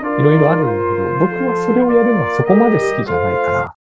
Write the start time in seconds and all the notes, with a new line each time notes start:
0.00 D4 F4 A#4 D5
0.35 D#4
0.64 F4 C5
1.23 F3 A4
1.84 A#3 A#4 D5
2.45 A3 G4 D#5
2.79 G3
3.06 A3 F4 C5 F5